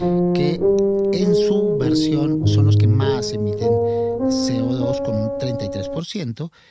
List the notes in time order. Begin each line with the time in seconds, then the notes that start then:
0.00 F3
0.60 G3
1.19 G#3
1.80 D#3
2.42 G#2
3.00 G#3
3.61 A#3
4.19 C4
4.79 C#4